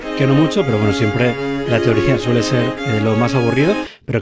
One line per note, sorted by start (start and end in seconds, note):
0.00 0.56 C4
0.00 0.55 D#4
0.00 3.87 G#4
0.00 0.56 D#5
0.56 1.11 C#4
0.56 1.65 C#4
0.56 1.65 F5
1.12 1.67 C#3
1.65 2.22 C#4
1.65 2.20 F4
1.65 1.92 D#5
1.92 2.19 C#5
2.20 2.77 C4
2.20 2.75 D#4
2.20 2.76 D#5
2.76 3.57 C#4
2.76 3.04 F5
3.06 3.31 C#5
3.31 3.86 G#5
3.57 3.85 C4
3.57 3.85 D#4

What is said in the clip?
que no mucho, pero bueno, siempre la teoría suele ser eh, lo más aburrido, pero